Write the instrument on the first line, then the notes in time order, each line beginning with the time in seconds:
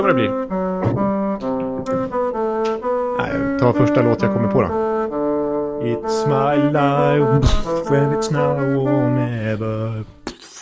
bassoon
0.00 C4
0.49 F#3
0.94 G3
1.39 C3
1.84 C4
2.10 B3
2.32 A3
2.81 B3
3.25 C#4
3.72 D4
4.18 G3
4.67 A3
5.09 D3
6.01 A3
6.50 D4
6.73 C#4
6.94 B3
7.17 A3
7.41 G#3
7.63 E3
7.84 A3
8.34 B3
8.55 C#4
8.83 D4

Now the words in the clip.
vad det blir. Nej, ta första låt jag kommer på då. It's my life when it's now or never.